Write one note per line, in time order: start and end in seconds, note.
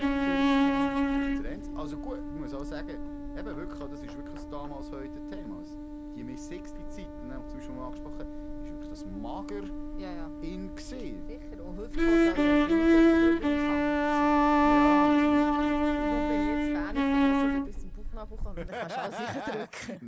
0.00 1.41 C#4
1.41 11.97 D4
11.97 12.33 E4
12.36 12.68 D4
12.68 13.39 E4
13.42 16.94 D4
16.94 17.64 C#4